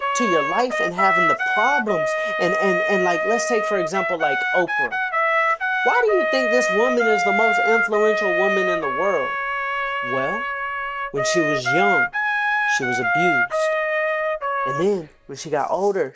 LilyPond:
\new Staff \with { instrumentName = "trumpet" } { \time 4/4 \tempo 4 = 129 cis''4. dis''8 e''4 fis''4 | dis''1~ | dis''8 e''8 fis''4 gis''8 fis''8 e''4 | fis''4 dis''2 f''4~ |
f''4 dis''2 cis''4~ | cis''1 | dis''4 f''4 gis''4. fis''8 | f''4 dis''2 cis''4 | }